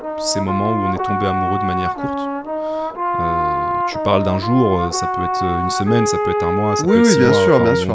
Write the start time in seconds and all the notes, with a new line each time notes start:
0.00 D#4
0.46 F4
0.97 F#4
1.96 C#4
2.45 D#4
2.95 F4
3.92 D#4
4.41 F4
4.91 F#4
5.86 G#4
6.87 A#4